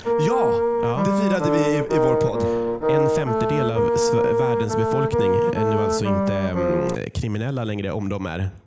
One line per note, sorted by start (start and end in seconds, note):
0.04 0.95 A#3
0.95 1.37 G3
1.37 1.84 D3
1.88 2.31 D#3
2.31 2.77 A#2
2.80 3.24 D#3
3.24 3.71 A3
3.74 4.67 A#3
4.68 5.10 A3
5.10 5.53 A#3
5.53 6.00 A3
6.03 6.50 G3
6.53 6.96 F3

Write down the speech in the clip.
Ja, Ja. det firade vi i, i vår podd. En femtedel av världens befolkning är nu alltså inte mm, kriminella längre om de är